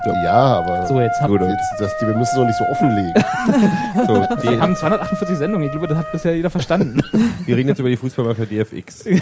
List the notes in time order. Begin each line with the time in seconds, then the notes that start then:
0.00 F5
0.43 F#5
0.84 F5
1.32 F#5
1.72 D#5
2.15 F5
3.02 F#5
3.48 G#5
3.92 F#5
4.33 D#5